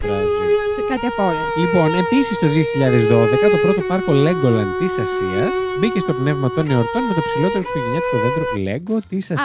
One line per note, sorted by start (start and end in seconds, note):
0.02 0.95 G#4
0.95 2.85 A#4
2.85 3.80 G#4
3.80 6.65 F#4
6.66 7.61 A#4
7.64 8.57 B4